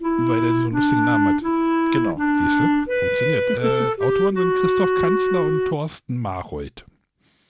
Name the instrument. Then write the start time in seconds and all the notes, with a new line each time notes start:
clarinet
0.00 E4
0.70 D4
1.40 E4
2.15 D4
2.87 B4
3.60 A4
3.97 G4
4.32 F#4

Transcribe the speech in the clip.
Weil der so einen lustigen Namen hat. Genau. Siehst du? Funktioniert. äh, Autoren sind Christoph Kanzler und Thorsten Mareuth.